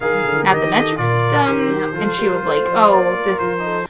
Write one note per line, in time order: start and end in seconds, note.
0.00 0.23 D#3
0.00 0.47 G#4
0.00 0.73 A#4
0.00 0.46 F5
0.24 0.48 D3
0.47 0.97 D#3
0.47 0.95 G4
0.47 0.96 D#5
0.76 0.99 A4
0.96 1.46 A#2
0.96 1.45 F4
0.96 1.94 A#4
0.96 1.45 D5
1.45 1.92 D#3
1.45 1.93 G4
1.45 2.90 C5
1.92 2.16 F3
1.92 3.58 F4
1.92 2.19 A4
2.17 2.41 G3
2.17 2.44 A#4
2.44 2.66 A3
2.44 3.16 C5
2.66 2.89 F3
2.89 3.37 A#3
2.89 3.38 D5
3.16 3.63 A#4
3.38 3.86 F3
3.38 3.86 C5
3.58 3.82 D#4
3.58 3.86 A4